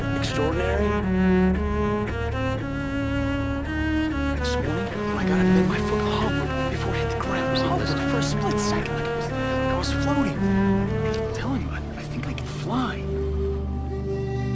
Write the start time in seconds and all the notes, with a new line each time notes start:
0.00 C#4
0.29 C4
0.52 A#3
0.78 G#3
1.03 F#3
1.56 G#3
2.09 A#3
2.32 C4
2.61 C#4
3.65 D#4
4.11 C#4
4.38 B3
4.65 A#3
4.93 G#3
5.20 F#3
5.69 G#3
6.24 C#4
6.47 C4
6.75 A#3
7.23 C4
7.81 C#4
8.30 G#3
8.83 A#3
9.29 C4
9.82 C#4
10.37 G3
10.87 A3